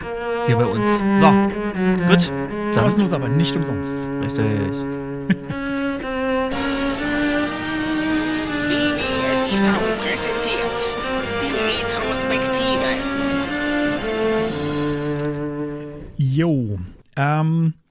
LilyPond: \new Staff \with { instrumentName = "cello" } { \time 4/4 \tempo 4 = 120 ais4. gis8 g4 gis8 fis8 | f8 cis8 gis4 cis2~ | cis2. cis'4 | c'4 cis'4 d'4 dis'4~ |
dis'4 d'4 c'4 g8 a8 | ais2 c'8 ais8 a8 ais8 | c'2 cis'4 d'4 | a4 d2. | }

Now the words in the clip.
Hier bei uns. So. Gut. Dann. Kostenlos, aber nicht umsonst. Richtig. Präsentiert die Retrospektive. Jo, ähm,